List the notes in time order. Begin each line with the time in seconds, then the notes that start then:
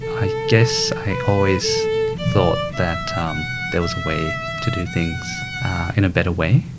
0.00 A4
1.07 B4
1.61 A4
2.18 D5
2.72 E5
3.26 F#5
3.79 E5
4.85 F#5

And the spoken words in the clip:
I guess I always thought that um, there was a way to do things uh, in a better way.